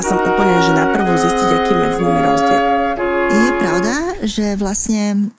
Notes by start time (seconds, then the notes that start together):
0.00 D#4 F#4 A#4 F#5
0.51 C#4
0.98 C4 G#4 D#5
1.98 C#4 C#5 F5
2.95 C#3 F4 G#4 C#5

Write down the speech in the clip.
som úplne, že na prvú zistiť, aký je medzi nimi rozdiel. Je pravda, že vlastne